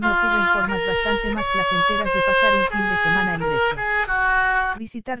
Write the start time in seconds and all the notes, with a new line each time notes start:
0.02 F4
0.68 A#4
1.36 C#5
2.04 C5
2.70 G#4
3.40 A#4
3.76 G#4
4.07 F#4